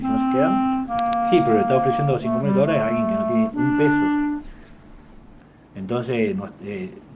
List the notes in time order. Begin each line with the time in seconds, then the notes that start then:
0.00 C4
0.86 A#3
2.20 A3
2.41 G3
2.62 A3
3.53 D4